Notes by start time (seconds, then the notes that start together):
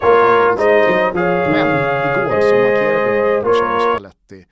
0.00 A#3 F4 A#4 C#5
0.57 G#3 D#4 C5 D#5
0.87 F#3
1.13 F3 G#4 C#5 F5
1.45 D#3
1.72 C#3
2.29 G#3 C5 D#5
3.42 A#3 F4 A#4 C#5